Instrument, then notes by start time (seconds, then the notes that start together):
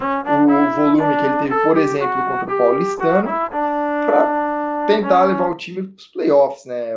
trombone
0.00 C#4
0.25 D4
0.48 E4
0.98 D4
1.50 A4
1.74 G4
2.00 F#4
2.48 G4
3.00 F#4
3.26 E4
3.52 D4
5.02 C#4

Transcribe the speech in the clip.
o volume que ele teve, por exemplo, contra o Paulistano, para tentar levar o time para os playoffs, né?